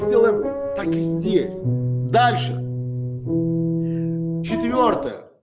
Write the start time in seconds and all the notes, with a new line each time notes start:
0.00 G#3
0.42 C#4
0.82 E3
1.23 F#3
1.63 B2
3.26 E3
4.49 E4
4.71 D#4
4.88 C#4